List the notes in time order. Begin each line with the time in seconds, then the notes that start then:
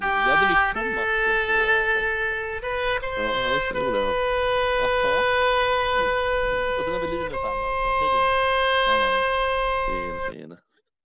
0.00 G4
0.74 A4
2.62 B4
3.01 C5
3.74 B4
7.32 C5